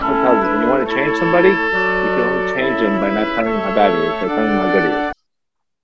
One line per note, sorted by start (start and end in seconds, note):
0.00 1.71 A3
0.00 0.39 C#4
0.00 0.86 E4
0.00 0.43 A4
0.39 0.82 D4
0.39 0.85 B4
0.85 1.70 E4
0.85 3.00 A4
0.85 1.71 C#5
1.70 2.55 F#3
1.70 2.56 F#4
1.70 2.57 D5
2.55 3.41 C#3
2.55 3.44 E4
2.55 4.28 E5
3.00 3.43 B4
3.43 4.26 A3
3.43 5.13 A4
3.43 4.27 C#5
4.26 5.11 D4
4.26 5.13 D5
4.26 5.13 F#5